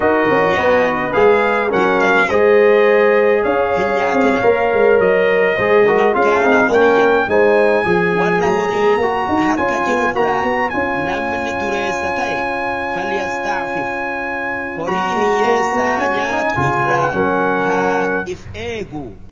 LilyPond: <<
  \new Staff \with { instrumentName = "trumpet" } { \time 4/4 \tempo 4 = 105 dis''2 f''4 fis''8 f''8 | dis''2 f''2~ | f''8. dis''2 f''4 g''16~ | g''8. gis''2 ais''4~ ais''16~ |
ais''8. gis''4 ais''4 gis''4~ gis''16~ | gis''1~ | gis''2 ais''2 | gis''4.~ gis''16 fis''2~ fis''16 | }
  \new Staff \with { instrumentName = "horn" } { \time 4/4 ais'4 b'2 ais'4 | c''2 cis''2~ | cis''4.~ cis''16 c''8 ais'8 gis'4 ais'16~ | ais'8. c''4 cis''2~ cis''16~ |
cis''1~ | cis''1~ | cis''1~ | cis''4. b'8 ais'2 | }
  \new Staff \with { instrumentName = "trombone" } { \time 4/4 fis'2 gis'4 cis'4 | gis'2.~ gis'8. ais'16~ | ais'4.~ ais'16 gis'8 fis'8 f'8 dis'8 cis'16~ | cis'8. dis'4 gis'2 fis'16~ |
fis'8. f'4 fis'4 f'4~ f'16~ | f'1~ | f'2 fis'2~ | fis'8 dis'8 f'4 cis'2 | }
  \new Staff \with { instrumentName = "tuba" } { \time 4/4 dis'8 cis'8 b4 gis4 fis4 | gis2 cis'4~ cis'16 c'8 ais16~ | ais16 gis8 fis4 gis4 cis'8 c'8 ais16~ | ais8. gis4 f4 fis8 gis8 ais16~ |
ais16 dis'8 cis'8 b8 ais8 b8 cis'4~ cis'16~ | cis'1~ | cis'2 fis8 gis8 ais8 b8 | cis'4 cis4 fis2 | }
>>